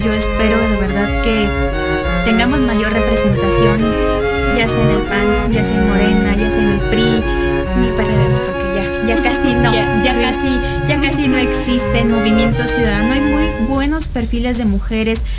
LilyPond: <<
  \new Staff \with { instrumentName = "violin" } { \time 4/4 \tempo 4 = 139 dis''2 f''2 | fis''8. f''4 dis''2 cis''16~ | cis''8. dis''4 f''4 dis''8. fis''16 f''16~ | f''8. fis''2 gis''4 fis''16~ |
fis''8. gis''4 ais''2 gis''16~ | gis''1~ | gis''1 | f''4 g''4 gis''2 | }
  \new Staff \with { instrumentName = "violin" } { \time 4/4 c''2 cis''2~ | cis''2~ cis''8. c''4 ais'16~ | ais'8. gis'2 fis'4 gis'16~ | gis'8. ais'2 cis''4~ cis''16~ |
cis''1~ | cis''1~ | cis''2 gis'4 c''4 | cis''8 c''8 ais'4 c''2 | }
  \new Staff \with { instrumentName = "viola" } { \time 4/4 gis'1 | fis'8. gis'2. f'16~ | f'8. dis'4 cis'8 c'8 ais4 b16~ | b8. cis'2 f'4 fis'16~ |
fis'8. f'4 fis'2 f'16~ | f'1~ | f'2 dis'4 gis'4~ | gis'4 dis'2. | }
  \new Staff \with { instrumentName = "cello" } { \time 4/4 gis2 cis'4 cis4 | dis8. f8 fis8 gis2 ais16~ | ais8. c'4 cis'4 dis4 gis16~ | gis8. fis2 cis4 dis16~ |
dis8. cis4 fis8 gis8 ais8 b8 cis'16~ | cis'1~ | cis'2 c'4 gis4 | cis'4 dis'4 gis2 | }
>>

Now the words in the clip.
Yo espero de verdad que tengamos mayor representación, ya sea en el PAN, ya sea en Morena, ya sea en el PRI, en el PRD no, porque ya, ya casi no, Ya, ya sí. casi, ya casi no existe en Movimiento Ciudadano. Hay muy buenos perfiles de mujeres,